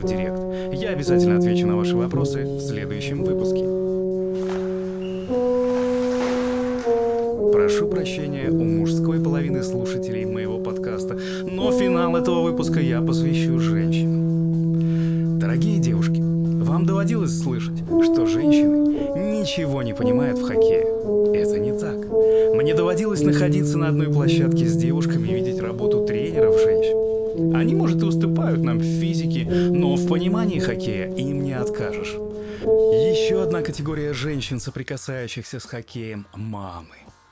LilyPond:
\new Staff \with { instrumentName = "tuba" } { \time 4/4 \tempo 4 = 57 fis4 f4 cis4 fis4~ | fis4 b4. ais8 gis8 fis8 | e4 fis2 b4 | e1~ |
e4 e'8 d'8 cis'4 b8 a8 | gis4 a4 d4 e4 | fis8 gis8 a4 e2 | f4 fis4 gis4 a4 | }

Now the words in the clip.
в директ. Я обязательно отвечу на ваши вопросы в следующем выпуске. Прошу прощения у мужской половины слушателей моего подкаста, но финал этого выпуска я посвящу женщинам. Дорогие девушки, вам доводилось слышать, что женщины ничего не понимают в хоккее. Это не так. Мне доводилось находиться на одной площадке с девушками и видеть работу тренеров женщин. Они, может, и уступают нам в физике, но в понимании хоккея им не откажешь. Еще одна категория женщин, соприкасающихся с хоккеем– мамы.